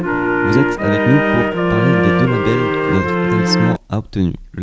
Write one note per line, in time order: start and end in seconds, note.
0.00 0.76 A#2
0.00 0.76 D4
0.00 0.75 F4
0.00 0.77 A#4
0.76 1.51 G3
0.76 1.53 D#4
0.76 3.03 A#4
0.76 1.52 D#5
1.53 2.28 F3
1.53 2.27 F4
1.53 2.27 D5
2.27 3.01 D#3
2.27 3.03 G4
2.27 3.76 C5
3.01 3.76 F3
3.01 3.42 F4
3.01 3.76 A4
3.42 3.76 D#4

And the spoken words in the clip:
Vous êtes avec nous pour parler des deux labels que notre établissement a obtenus, le